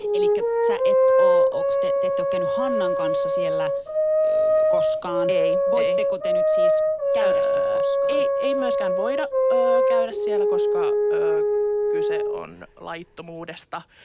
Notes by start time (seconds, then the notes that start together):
0.00 G#4
0.39 A#4
0.77 C5
1.51 C#5
3.85 D#5
5.04 C#5
6.20 D#5
6.98 C#5
9.31 C5
10.11 G#4